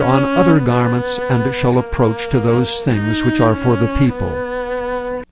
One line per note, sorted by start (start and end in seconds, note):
0.00 0.57 C#4
0.57 1.74 B3
1.74 2.91 A#3
2.93 3.50 D#4
3.50 4.08 C#4
4.08 5.24 B3